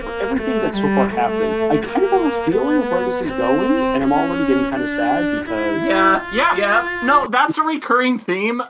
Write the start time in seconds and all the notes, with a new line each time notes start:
0.00 A#3
0.37 A3
0.73 G3
1.10 A3
1.85 A#3
2.52 B3
3.29 C4
4.03 C#4
4.73 D4
5.46 E4
6.15 F4